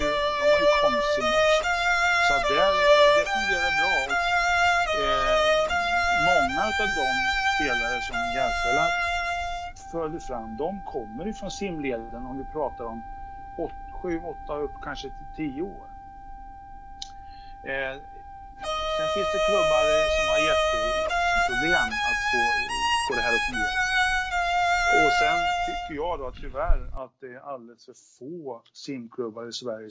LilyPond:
\new Staff \with { instrumentName = "violin" } { \time 4/4 \tempo 4 = 74 d''4. dis''8 f''4 d''4 | g''4 f''4 dis''4 f''4 | g''2 f''2 | g''1~ |
g''1~ | g''2. dis''4~ | dis''2 f''8 fis''8 gis''4 | ais''8 gis''8 fis''4 f''2 | }